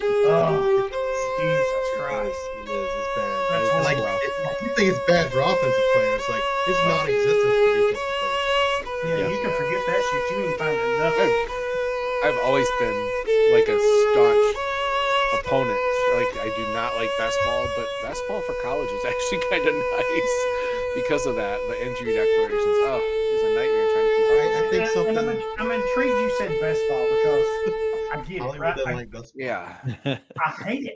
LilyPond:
\new Staff \with { instrumentName = "violin" } { \time 4/4 \tempo 4 = 68 gis'8 g'8 c''2 cis''4~ | cis''2 c''4 cis''4 | gis'4 cis''4 b'2 | ais'4 b'2 a'8 gis'8~ |
gis'8 cis''4 b'4 cis''4.~ | cis''8 b'2.~ b'8~ | b'4 a'8 gis'8 a'2~ | a'4 b'4 a'2 | }